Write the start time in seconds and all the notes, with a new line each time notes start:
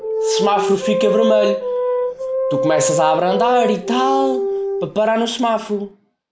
0.00 A4
0.52 G4
0.79 C5
1.59 B4
2.17 C5
3.25 B4
3.82 G4